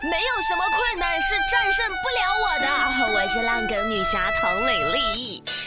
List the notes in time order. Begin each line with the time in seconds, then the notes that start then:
0.00 A5
0.97 G5
1.89 F#5
3.75 E5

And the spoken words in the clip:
没有什么困难是战胜不了我的。我是烂梗女侠唐美丽。